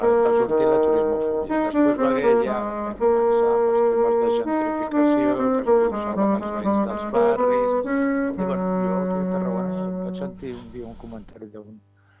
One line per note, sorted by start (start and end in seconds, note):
0.00 0.47 A#3
0.47 1.45 D#3
1.48 1.72 D#4
1.72 1.96 D4
1.96 2.21 C4
2.22 2.45 A#3
2.45 2.94 G#3
2.99 4.44 A#3
4.44 4.91 D#4
4.91 5.37 D4
5.37 5.61 C4
5.65 5.90 A#3
5.91 6.15 G#3
6.15 6.39 G3
6.39 6.63 G#3
6.63 6.87 G3
6.88 7.12 G#3
7.12 7.35 A#3
7.35 7.83 B3
7.83 8.32 C#4
8.37 10.33 F#3